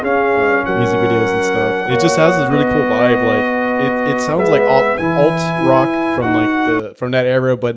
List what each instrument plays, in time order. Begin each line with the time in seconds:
0.00 tuba C#4, trombone C#4, horn G#4, trumpet F5
0.65 tuba F#3, horn A#4, trumpet F#5
1.89 tuba A#3, trombone F#4, horn C#5
2.49 tuba B3, horn B4, trumpet D#5
4.35 tuba G#3, trombone B3, trumpet E5
4.97 tuba E3, trombone E4, trumpet G#5
5.57 tuba E4
6.21 tuba D#4, trombone F#4, trumpet F#5